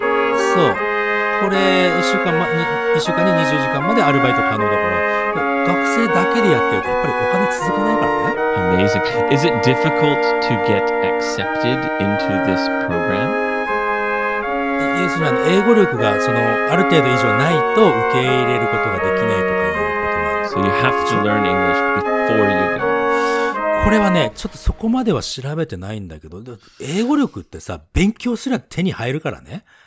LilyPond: <<
  \new Staff \with { instrumentName = "trumpet" } { \time 4/4 \tempo 4 = 79 cis''4 dis''4 f''4 fis''4 | gis''4 f''4 dis''4 f''4 | fis''4 gis''4 ais''4 fis''4 | f''2. g''4~ |
g''4 gis''2 f''4 | fis''4 gis''4 f''4 fis''4 | f''4 dis''2 cis''4 | f''4 gis''4 fis''4 dis''4 | }
  \new Staff \with { instrumentName = "trumpet" } { \time 4/4 gis'8 g'8 c''4 cis''2 | dis''4 cis''4 c''4 cis''4~ | cis''4 b'4 ais'2~ | ais'1~ |
ais'4 gis'4 c''4 cis''4~ | cis''4 dis''4 cis''4. c''8 | cis''2 c''4 gis'4 | cis''4 dis''4 cis''4 c''4 | }
  \new Staff \with { instrumentName = "trombone" } { \time 4/4 cis'4 gis'2 ais'4 | dis'4 f'8 fis'8 gis'2 | cis'4 fis'4 f'4 dis'4 | d'2. dis'4~ |
dis'2 gis'2 | ais'4 gis'2 fis'4 | gis'4 ais'4 gis'4 f'4 | gis'2 cis'4 dis'4 | }
  \new Staff \with { instrumentName = "bassoon" } { \time 4/4 ais4 gis4 cis'8 c'8 ais4 | c'4 cis'4 gis4 cis'4 | ais4 b4 d4 dis4 | ais2. dis'4 |
cis'4 c'4 gis4 cis'4 | c'8 ais8 c'4 cis'8 c'8 ais4 | gis4 fis4 gis4 cis4 | cis'4 c'4 ais4 gis4 | }
>>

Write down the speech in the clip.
そう。これ、一週間ま、に、一週間に20時間までアルバイト可能だから、だ学生だけでやってるとやっぱりお金続かないからね。Amazing. Is it difficult to get accepted into this program? 要するにあの、英語力がその、ある程度以上ないと受け入れることができないとかいうことなんです。So you have to learn English before you go. これはね、ちょっとそこまでは調べてないんだけど、で英語力ってさ、勉強すら手に入るからね。